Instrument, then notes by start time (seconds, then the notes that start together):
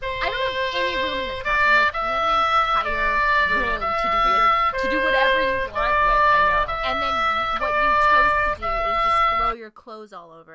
oboe
0.02 C5
1.44 D5
1.93 E5
2.84 D5
3.80 E5
4.72 C5
5.74 D5
6.67 E5
7.59 D5
8.61 E5